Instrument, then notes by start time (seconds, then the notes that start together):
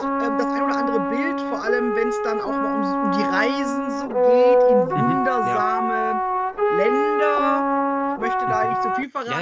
trombone
0.00 C#4
1.64 G#4
2.45 C#4
4.11 B3
4.89 F#4
6.58 G#4
7.37 C#4
8.20 F#4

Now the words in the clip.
äh, das ein oder andere Bild, vor allem wenn es dann auch mal um, um, die Reisen so geht, in wundersame mhm, ja. Länder, ich möchte da mhm. nicht zu viel verraten.